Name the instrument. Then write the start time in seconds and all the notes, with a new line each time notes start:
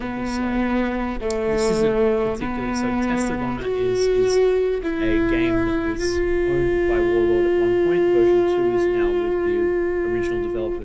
viola
0.00 B3
1.20 A3
2.39 B3
3.61 F#4
4.82 E4
5.98 F4